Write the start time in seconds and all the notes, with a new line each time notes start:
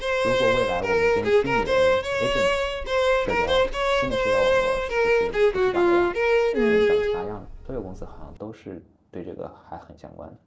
0.00 C5
0.82 A#4
1.24 G#4
1.45 A#4
1.66 C5
2.03 C#5
2.86 C5
3.28 A#4
3.47 C5
3.73 C#5
4.10 C5
4.89 A#4
5.33 G#4
5.54 F#4
5.74 F4
6.14 A#4
6.54 G#4